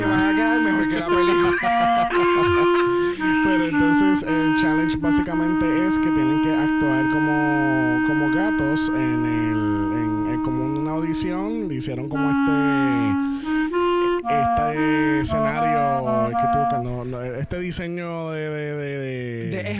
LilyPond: \new Staff \with { instrumentName = "clarinet" } { \time 4/4 \tempo 4 = 114 dis'2 f'4 ais4 | f'2 dis'4 d'4 | dis'4. d'8 dis'2~ | dis'1~ |
dis'1~ | dis'2. cis'4~ | cis'4. dis'8 f'4 ais4 | dis'4 a8 ais4 a8 ais4 | }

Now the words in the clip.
que van a quedar mejor que la película. Pero entonces el challenge básicamente es que tienen que actuar como, como gatos en el en, en- como una audición. Le hicieron como este este escenario es que estoy buscando no, este diseño de, de, de- de- De- es